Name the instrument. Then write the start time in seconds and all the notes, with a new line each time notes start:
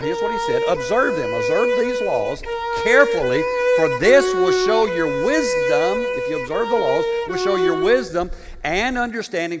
violin
0.00 A#4
0.75 B4
2.44 A#4
3.20 B4
4.03 F#4
4.85 B4
6.50 A#4
7.28 F#4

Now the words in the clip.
here's what he said Observe them, observe these laws carefully, for this will show your wisdom, if you observe the laws, will show your wisdom and understanding